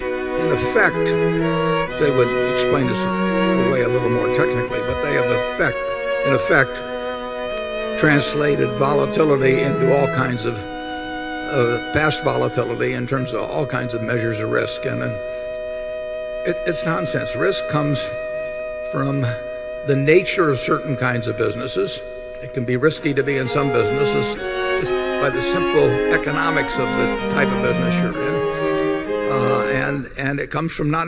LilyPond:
<<
  \new Staff \with { instrumentName = "violin" } { \time 4/4 \tempo 4 = 64 b'4. cis''8 dis''4 cis''4 | b'4 dis''4 cis''4 dis''4~ | dis''2 e''4 fis''4~ | fis''2 dis''2~ |
dis''1~ | dis''1~ | dis''4 f''4 fis''8 gis''4. | fis''8 f''8 dis''4 cis''4 c''4 | }
  \new Staff \with { instrumentName = "violin" } { \time 4/4 fis'4 gis'8 ais'8 b'4 ais'4 | fis'4 b'4 cis''4 b'4~ | b'1~ | b'1~ |
b'1~ | b'1~ | b'2 cis''8 dis''8 cis''8 gis'8 | ais'2 gis'8 g'8 gis'4 | }
  \new Staff \with { instrumentName = "viola" } { \time 4/4 dis'4 e'4 fis'4. e'8 | dis'4 fis'2.~ | fis'4 gis'2 dis'4~ | dis'2 fis'2~ |
fis'1~ | fis'1~ | fis'4 gis'4 fis'4 f'8 dis'8 | cis'8 c'8 ais4 dis'2 | }
  \new Staff \with { instrumentName = "cello" } { \time 4/4 b4 e4 b,4 fis4 | b,4 b4 ais4 b4 | a4 gis4 e4 b4~ | b1~ |
b1~ | b1~ | b8 ais4 gis8 ais8 c'8 cis'8 c'8 | ais8 gis8 g8 f8 dis4 gis4 | }
>>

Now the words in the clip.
in effect, they would explain this away a little more technically, but they have effect, in effect translated volatility into all kinds of uh, past volatility in terms of all kinds of measures of risk. And, and it, it's nonsense. Risk comes from the nature of certain kinds of businesses. It can be risky to be in some businesses just by the simple economics of the type of business you're in. Uh, and, and it comes from not